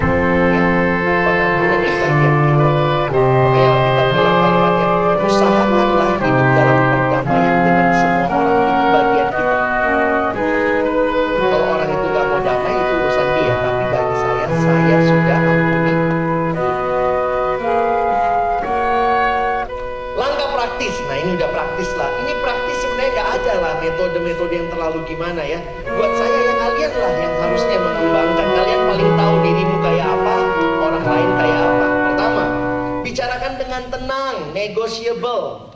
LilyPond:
<<
  \new Staff \with { instrumentName = "flute" } { \time 4/4 \tempo 4 = 58 c''2 d''4 dis''4 | d''2 c''4 f''4 | fis''4 dis''4 b'4 cis''4 | dis''2 b'2 |
dis''4 f''4 fis''4 dis''4~ | dis''1~ | dis''4 cis''4 dis''4 e''8 dis''8 | cis''2 b'2 | }
  \new Staff \with { instrumentName = "oboe" } { \time 4/4 a'2~ a'8 b'8 c''4~ | c''4 b'4 g'4 gis'4 | ais'4 fis'4 gis'8 b'4 ais'8 | b'4. a'8 gis'2 |
b'2 cis''4 b'4~ | b'1~ | b'4 cis''4 b'2~ | b'4 ais'4 fis'2 | }
  \new Staff \with { instrumentName = "saxophone" } { \time 4/4 c'4 f'2 g'4 | gis'4 g'8 f'8 dis'4 c'4 | cis'4 b8 cis'8 dis'4 fis'4~ | fis'2 e'2 |
fis'4 gis'4 fis'2~ | fis'1~ | fis'2. e'8 fis'8 | gis'4 fis'8 e'8 d'2 | }
  \new Staff \with { instrumentName = "double bass" } { \time 4/4 f4. dis8 d4 c4 | f4 g4 c4 f4 | ais4 b8 ais8 gis4 fis4 | b4 b,4 e2 |
b4 ais8 gis8 ais4 b4~ | b1~ | b4 ais4 b8 ais8 gis8 fis8 | e4 fis4 b,2 | }
>>